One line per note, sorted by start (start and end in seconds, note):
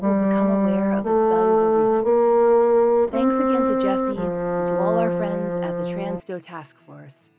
0.00 1.03 G3
1.03 2.04 A3
2.04 3.07 A#3
3.11 4.14 C4
4.16 6.20 F3